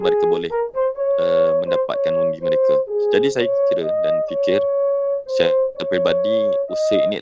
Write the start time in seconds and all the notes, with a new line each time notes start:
0.00 G#4
0.49 A#4
0.74 C5
0.95 C#5
1.65 C5
1.90 C#5
2.40 C5
2.87 G#4
3.35 C#5
3.81 D#5
4.27 C#5
5.26 C5
5.75 C#5
6.68 D#5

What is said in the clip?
mereka boleh uh, mendapatkan undi mereka. Jadi saya kira dan fikir secara peribadi usaha ini